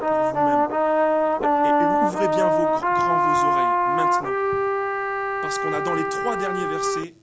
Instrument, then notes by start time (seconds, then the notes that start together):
trombone
0.00 D#4
0.34 D4
0.70 D#4
1.42 D4
2.13 D#4
2.81 F4
4.24 G4